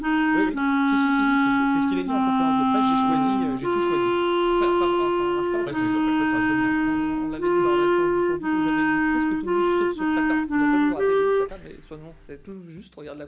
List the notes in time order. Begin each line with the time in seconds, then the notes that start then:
0.00 D#4
0.52 C#4
2.05 C4
3.61 F4
5.70 D#4
7.38 F4
8.39 D#4
9.43 F4
9.94 D#4
10.46 D4
10.96 G4